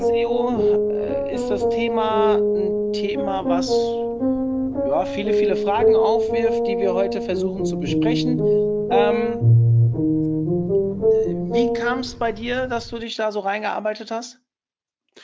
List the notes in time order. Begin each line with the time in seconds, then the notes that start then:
0.00 A#3
0.55 G#3
1.08 C#4
1.33 B3
1.60 A#3
2.10 G#3
3.14 C#4
3.44 C4
3.67 A#3
4.20 C4
4.74 C#4
5.23 G#3
5.79 A3
6.28 A#3
7.32 F#3
7.59 F3
7.87 D#3
8.37 G#3
8.89 A#3
9.41 A#2
9.94 D#3
10.45 F3
10.68 G3
11.01 A3
11.24 F3
11.50 A#3